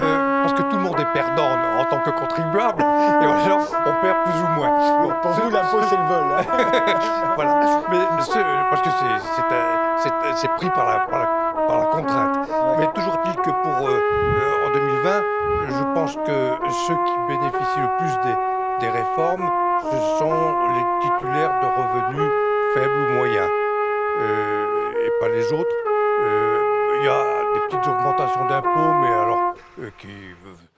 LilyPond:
\new Staff \with { instrumentName = "trombone" } { \time 4/4 \tempo 4 = 65 cis'4 e'2 d'4 | e'4 d'8 e'8 fis'4 e'4 | d'8 e'8 fis'4 e'4. fis'8 | e'8 dis'8 cis'8 dis'8 e'8 fis'8 gis'4~ |
gis'4 cis'8 dis'8 f'4 fis'4~ | fis'4 f'8 dis'8 f'4 fis'4 | gis'2. ais'4 | gis'2 fis'4 f'4 | }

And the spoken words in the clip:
parce que tout le monde est perdant en, tant que contribuable, et alors on perd plus ou moins. pour vous, l'impôt, c'est le vol. Hein. voilà. Mais parce que c'est pris par la, par la par la contrainte. Mais toujours est-il que pour euh, euh, en 2020, je pense que ceux qui bénéficient le plus des, des réformes, ce sont les titulaires de revenus faibles ou moyens, euh, et pas les autres. Il y a des petites augmentations d'impôts, mais alors qui